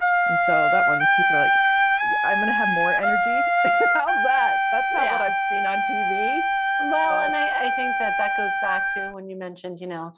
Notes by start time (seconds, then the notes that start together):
0.00 F5
0.99 G5
1.98 G#5
3.02 F5
4.06 G5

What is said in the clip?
And so that one, people are like, I'm going to have more energy. How's that? That's not yeah. what I've seen on TV. Well, so. and I, I, think that that goes back to when you mentioned, you know, if